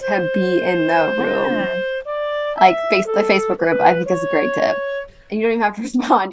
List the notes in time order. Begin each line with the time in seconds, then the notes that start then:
0.00 C5
2.04 D5
2.55 E5
3.05 A4
3.58 B4
4.05 C#5